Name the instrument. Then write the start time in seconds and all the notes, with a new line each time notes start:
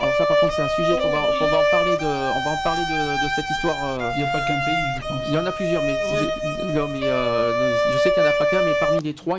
violin
0.00 D5
0.49 D#5
0.99 D5
1.99 G5
3.99 F5
5.01 D#5
7.00 D5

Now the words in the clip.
Alors ça, par contre, c'est un sujet Oh, qu'on va, oui. qu'on va en parler de, on va en parler de, de cette histoire. euh, Il n'y a pas qu'un pays, je pense. Il y en a plusieurs, mais, Ouais. non, mais euh, je sais qu'il n'y en a pas qu'un, mais parmi les trois,